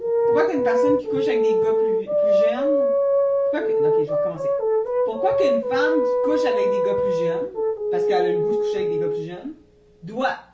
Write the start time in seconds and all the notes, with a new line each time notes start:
0.00 A#4
0.51 B4
1.04 A4
2.06 D5
2.55 C#5
3.57 A4
4.07 D5
4.36 C#5
4.59 A4
4.85 B4
5.12 C#5
5.61 B4
7.54 A4
7.76 G#4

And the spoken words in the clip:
Pourquoi qu'une personne qui couche avec des gars plus, plus jeunes? Pourquoi que. Ok, je vais recommencer. Pourquoi qu'une femme qui couche avec des gars plus jeunes, parce qu'elle a le goût de coucher avec des gars plus jeunes, doit